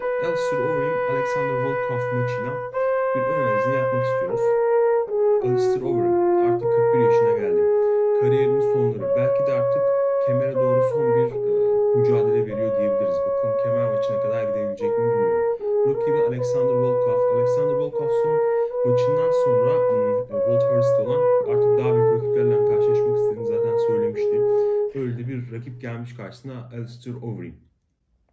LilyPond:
\new Staff \with { instrumentName = "horn" } { \time 4/4 \tempo 4 = 77 b'2.~ b'8 c''8~ | c''4. ais'4 gis'8 fis'8 f'8~ | f'8 ais'4 gis'2 cis''8~ | cis''4. c''8 ais'8 gis'4. |
cis''2. ais'4 | gis'8 ais'8 b'2 ais'4 | b'2 cis''4 b'8 gis'8 | a'8 gis'4. ais'4 gis'4 | }